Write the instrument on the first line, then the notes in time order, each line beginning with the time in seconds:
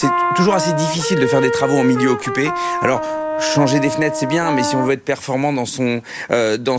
trombone
0.01 F4
0.48 D#4
1.00 A#4
1.95 G#4
2.24 G4
2.45 F4
2.93 D#4
4.42 D4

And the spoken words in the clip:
C'est toujours assez difficile de faire des travaux en milieu occupé. Alors, changer des fenêtres, c'est bien, mais si on veut être performant dans son euh, dans